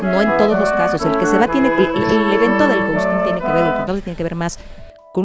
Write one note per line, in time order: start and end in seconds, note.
0.00 0.24 C#4
0.00 0.48 G#4
0.00 0.49 E5
0.24 0.49 E3
0.24 0.48 B3
0.49 0.69 F#3
0.49 0.73 A3
0.49 0.98 F#4
0.49 0.97 D5
0.69 0.93 G#3
0.69 0.97 B3
0.98 1.45 A3
0.98 1.19 C#4
0.98 1.22 E4
0.98 1.45 C#5
1.19 1.43 D4
1.19 1.46 F#4
1.45 1.93 E3
1.45 2.91 E4
1.45 1.93 G#4
1.45 1.92 B4
1.92 2.41 A3
1.92 3.38 A4
1.92 2.89 C#5
2.44 2.91 G3
2.91 3.39 F#3
2.91 3.40 A3
2.91 3.40 D5
3.39 3.90 G#3
3.39 3.89 B3
3.39 3.87 B4
3.39 3.89 E5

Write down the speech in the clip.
no en todos los casos. El que se va tiene, el, evento del ghosting tiene que ver, o el fantasma tiene que ver más con